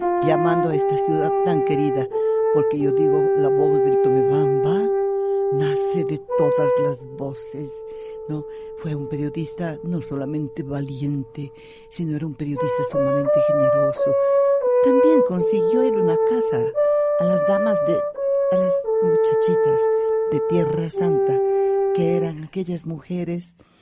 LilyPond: \new Staff \with { instrumentName = "horn" } { \time 4/4 \tempo 4 = 86 f'4 g'2 a'4 | g'1~ | g'4 b'4 a'2~ | a'1~ |
a'2 b'8 cis''8 d''4 | cis''4 b'4 a'2 | d''2 cis''4 a'4~ | a'2 g'2 | }